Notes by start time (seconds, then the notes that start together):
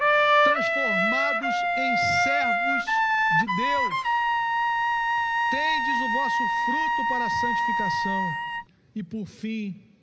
0.00 D5
0.55 E5
1.42 F5
2.86 A5
3.47 B5
3.90 C6
4.04 A#5